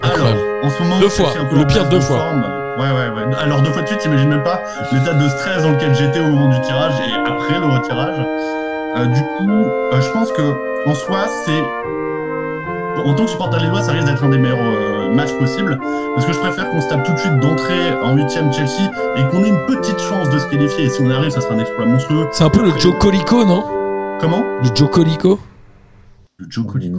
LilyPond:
<<
  \new Staff \with { instrumentName = "trumpet" } { \time 4/4 \tempo 4 = 76 dis''2 f''2 | dis''2 f''4 g''4 | gis''4 f''4 g''2 | f''4 dis''4 d''4 c''4~ |
c''4 ais'4 d''4 e''4 | f''4 g''8 f''8 e''8 f''8 g''4 | f''8 e''8 d''2 e''4 | c''2 b'2 | }
  \new Staff \with { instrumentName = "horn" } { \time 4/4 c''2 cis''2 | c''2 cis''2 | c''4 ais'2. | c''2~ c''8 ais'4. |
a'4 f'4 ais'2 | a'4 g'2. | c''2 b'2 | a'2 g'2 | }
  \new Staff \with { instrumentName = "trombone" } { \time 4/4 gis'1~ | gis'2. ais'4 | dis'4 f'4 dis'4. d'8 | c'2 d'8 f'8 g'8 c'8 |
f'8 dis'8 d'4 g'2 | f'4 d'4 c'4 d'4 | c'4 a'4 g'4 e'4~ | e'4 d'2. | }
  \new Staff \with { instrumentName = "tuba" } { \time 4/4 gis2 cis'4 cis4 | gis2 cis'4 ais4 | c'4 d'4 dis'2 | a2 ais4 dis4 |
f4 ais,4 g4 c'4 | d'4 b4 c'4 b4 | a8 g8 f4 g4 gis4 | a8 g8 fis4 g2 | }
>>